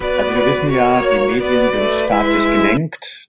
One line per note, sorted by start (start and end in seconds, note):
0.00 0.68 B3
0.00 2.08 F#4
0.00 0.68 B4
0.00 0.70 D5
0.68 1.38 A#3
0.68 1.38 C#5
0.68 1.40 C#5
1.38 1.73 B3
1.38 2.77 B4
1.38 2.09 D5
1.76 2.10 A3
2.10 2.77 G#3
2.10 2.77 E4
2.10 2.77 E5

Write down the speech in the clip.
Also wir wissen ja, die Medien sind staatlich gelenkt.